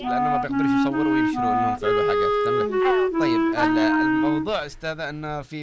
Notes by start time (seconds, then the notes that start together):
0.00 B3
0.48 C#4
0.89 D#4
1.32 B3
1.81 G#4
2.69 F#4
3.10 E4
3.56 D#4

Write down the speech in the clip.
لأنه ما بيقدروا يصوروا وينشروا إنهم فعلوا حاجات فهمت لك أيوة. طيب الموضوع أستاذة إنه في